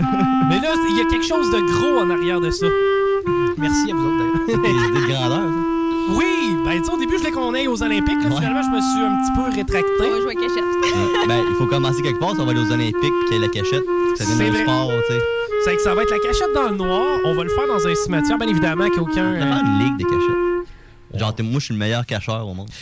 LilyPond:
\new Staff \with { instrumentName = "clarinet" } { \time 4/4 \tempo 4 = 93 c'4 e'4 f'2 | g'4 f'8 d'8 e'4 f'4 | e'1 | d'4 c'2 g'4 |
f'2. dis'4 | f'4 fis'8 f'8 dis'4 ais'4 | gis'2 fis'4 gis'4 | d'8 dis'8 f'8 dis'8 cis'4 f'4 | }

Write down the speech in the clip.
Mais là, il y a quelque chose de gros en arrière de ça. Merci à vous autres d'ailleurs. Des idées de grandeur, ça. Oui, ben tu sais, au début, je voulais qu'on aille aux Olympiques. là. Ouais. Finalement, je me suis un petit peu rétracté. On va jouer à cachette. Ouais. ben, il faut commencer quelque part. Si on va aller aux Olympiques puis qu'il y ait la cachette, faut que ça C'est devienne un vrai. sport, tu sais. C'est que ça va être la cachette dans le noir. On va le faire dans un cimetière, bien évidemment, qu'il n'y a aucun. On euh, faire une ligue de cachettes. Genre, t'es- moi, je suis le meilleur cacheur au monde.